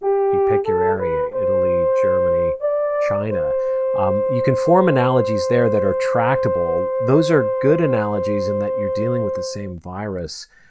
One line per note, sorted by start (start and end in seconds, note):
0.01 0.65 G4
0.65 0.97 A4
0.98 1.31 B4
1.32 2.60 C5
2.60 3.25 D5
3.28 9.78 C5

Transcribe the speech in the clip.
you pick your area, Italy, Germany, China. Um, you can form analogies there that are tractable. Those are good analogies in that you're dealing with the same virus.